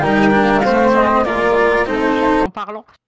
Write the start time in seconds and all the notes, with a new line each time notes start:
0.00 G3 D#4 A#4 G5
0.31 D4
0.59 A3 C4 C5 F5
0.93 D#5
1.24 A#3 F4 A#4 D5
1.84 C4 D#4 A4 C5